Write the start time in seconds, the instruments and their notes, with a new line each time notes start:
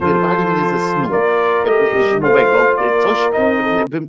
0.00 tuba F3, trombone F4, horn A4, trumpet C5
1.10 tuba A#3, horn A#4, trumpet D5
1.64 tuba A3, trombone G4, trumpet D#5
1.93 tuba G3
2.21 tuba A3, trombone F4, horn C5, trumpet F5
2.76 tuba A#3, horn A#4, trumpet D5
3.32 tuba C4, trombone D#4, trumpet D#5
3.62 horn A4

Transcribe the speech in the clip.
wyrwali mnie ze snu e, zimowego, coś, e, bym